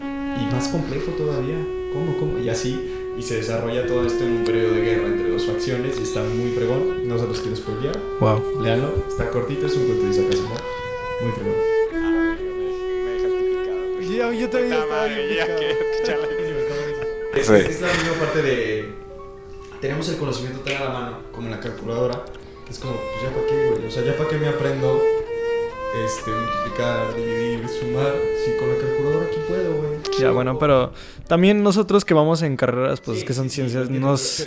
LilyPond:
\new Staff \with { instrumentName = "viola" } { \time 4/4 \tempo 4 = 63 cis'4 fis'2. | f'2 fis'2 | g'2 fis'4 b'4 | a'8 e'8 fis'2 a'4~ |
a'2. g'4~ | g'1 | c''8 a'8 ais'4 a'8 ais'8 c''8 d''8 | c''8 ais'8 a'2~ a'8 g'8 | }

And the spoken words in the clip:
Y más complejo todavía. ¿Cómo, cómo? Y así, y se desarrolla todo esto en un periodo de guerra entre dos facciones y está muy fregón. No se los quiero spoilear. Wow. Leanlo, está cortito, es un cuento de Isaac Asimov. Muy fregón. Ah, verga, me, me dejaste picado, güey. Yo- yo también estaba bien madre, ya picado. quería escucharla. Es, Sí. es la misma parte de. Tenemos el conocimiento tan a la mano como en la calculadora, que es como, pues ya para qué, güey. O sea, ya para qué me aprendo este, multiplicar, dividir, sumar. Si con la calculadora aquí puedo, güey. Ya, bueno, pero también nosotros que vamos en carreras, pues Sí, que son sí, sí, ciencias, entiendo, nos...